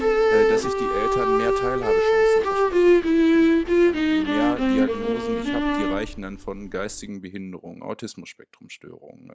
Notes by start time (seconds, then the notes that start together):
0.00 A4
0.62 G4
1.82 A4
2.44 G4
2.72 F4
3.03 E4
3.67 F4
3.93 D#4
4.25 D4
4.57 C4
4.87 A#3
5.45 D4